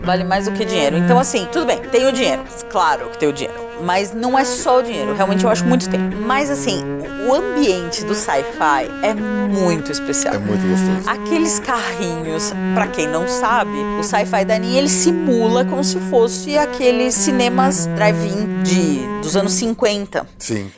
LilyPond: \new Staff \with { instrumentName = "cello" } { \time 4/4 \tempo 4 = 98 f8 g8 a8 f8 ais4 c'4 | ais2. b8 ais8 | gis8 fis8 f8 fis8 gis8 cis4 cis'8 | b8 ais8 gis8 ais8 dis'8 cis'8 b8 gis8 |
cis'4 fis4 gis4 ais4 | gis8 fis8 b4 gis4 fis4~ | fis2. b8 a8 | g8 fis8 e4 fis4 gis8 fis8 | }